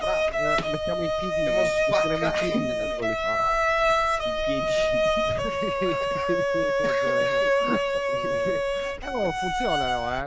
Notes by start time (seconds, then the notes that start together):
0.00 D#5
0.32 E5
0.62 D#5
3.02 E5
4.19 D#5
5.37 C#5
9.02 F#5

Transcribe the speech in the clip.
Bravo. Eh, mettiamo i piedi. Abbiamo sfaccato completamente. I piedini. I piedini. eh, oh, funzionano, eh.